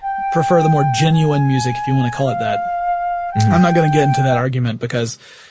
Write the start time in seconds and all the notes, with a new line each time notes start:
0.00 G5
1.11 G#5
2.24 F5
3.31 G5